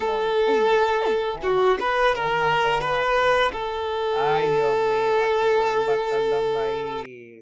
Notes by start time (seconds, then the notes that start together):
0.00 A4
1.42 F#4
1.79 B4
2.15 A#4
2.80 B4
3.52 A4